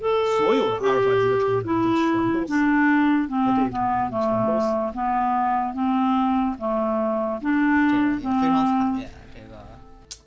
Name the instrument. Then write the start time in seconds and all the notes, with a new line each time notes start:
clarinet
0.00 A4
0.80 G4
1.64 E4
2.46 D4
3.28 C4
3.69 B3
4.10 A3
4.93 B3
5.73 C4
6.58 A3
7.41 D4
8.21 C4